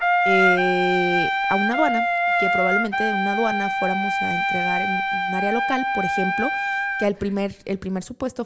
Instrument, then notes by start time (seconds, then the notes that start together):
trumpet
0.00 F5
0.57 G5
1.73 F5
2.91 G5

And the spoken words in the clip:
eh, a una aduana que probablemente de una aduana fuéramos a entregar en un área local, por ejemplo, que el primer, el primer supuesto